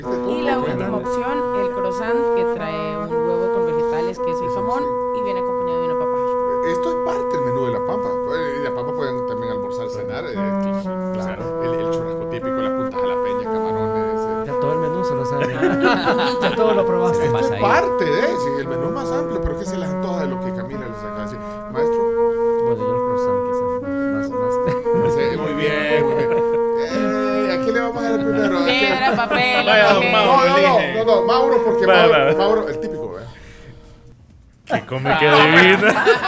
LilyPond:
\new Staff \with { instrumentName = "bassoon" } { \time 4/4 \tempo 4 = 58 b,4 b4 ais8 gis8 ais4 | b1~ | b2 g8 fis8 e4 | c'8 b8 a4 b4 cis'8 b8 |
ais4 b4 e4 fis4 | gis4 ais4 b4 cis'8 b8 | ais8 gis8 ais4 c'4 cis'4 | gis4 f4 ais4 dis4 | }